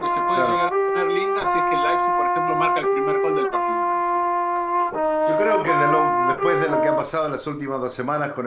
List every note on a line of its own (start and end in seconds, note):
0.00 0.70 F4
0.70 1.41 G4
1.43 2.82 F4
2.82 3.52 G4
3.52 4.93 F4
4.94 5.65 D#4
5.66 6.37 F4
6.37 6.69 G4
6.69 7.05 D#4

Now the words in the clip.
Que se puede llegar a poner linda si es que el Leipzig, por ejemplo, marca el primer gol del partido en Anfield. Yo creo que después de lo que ha pasado en las últimas dos semanas con